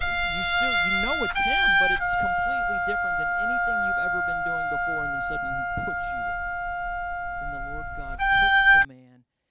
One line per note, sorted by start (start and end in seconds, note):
0.00 1.33 F5
1.34 1.99 G5
1.99 8.16 F5
8.18 8.85 G5